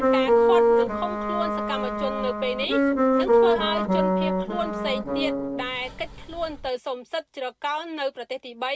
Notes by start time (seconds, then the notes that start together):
0.00 C4
0.26 A#3
0.87 G#3
2.67 C#4
2.95 C4
3.26 A#3
3.57 G#3
3.87 F#3
4.47 G#3
5.04 C#3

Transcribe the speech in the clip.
ការខាត់និងឃុំខ្លួនសកម្មជននៅពេលនេះនឹងធ្វើឲ្យជនភៀសខ្លួនផ្សេងទៀតដែលកិច្ចខ្លួនទៅសុំសិទ្ធិជ្រកោននៅប្រទេសទី